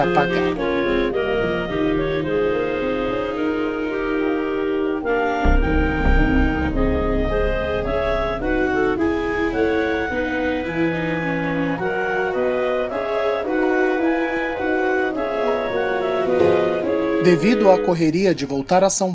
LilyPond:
<<
  \new Staff \with { instrumentName = "clarinet" } { \time 4/4 \tempo 4 = 107 c''4 cis''4 dis''4. cis''8 | c''2 ais'2~ | ais'4 f''4 g''2 | dis''2 e''4 fis''4 |
gis''4 fis''2 gis''4~ | gis''4 fis''4 dis''4 e''4 | fis''4 gis''4 fis''4 e''4 | fis''8 e''8 dis''4 cis''4 b'4 | }
  \new Staff \with { instrumentName = "clarinet" } { \time 4/4 gis'8 g'8 f'4 ais'4 g'4 | gis'2. g'4~ | g'4 ais'2. | gis'4 c''4 cis''4 b'8 a'8 |
gis'4 cis''4 b'2~ | b'4 ais'4 b'4 cis''4 | b'2. cis''4~ | cis''4 b'4 gis'2 | }
  \new Staff \with { instrumentName = "viola" } { \time 4/4 f'8 dis'8 cis'8 c'8 ais4 dis'4~ | dis'1~ | dis'4 d'4 dis'2~ | dis'4 gis'2 fis'4 |
e'2 dis'4 e'8 dis'8 | cis'4 fis'2 gis'4 | fis'4 e'4 fis'4 gis'4 | fis'2 e'4 dis'4 | }
  \new Staff \with { instrumentName = "tuba" } { \time 4/4 f4 ais8 gis8 g8 f8 dis4 | gis8 ais8 c'8 cis'8 dis'2~ | dis'4 ais4 dis4 dis'4 | c'4 gis4 cis'4 dis'4 |
e'4 a4 b4 e4~ | e4 fis4 b4 cis'4 | dis'4 e'4 dis'4 cis'8 b8 | ais4 b4 cis'4 gis4 | }
>>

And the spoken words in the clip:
apagar. Devido à correria de voltar a São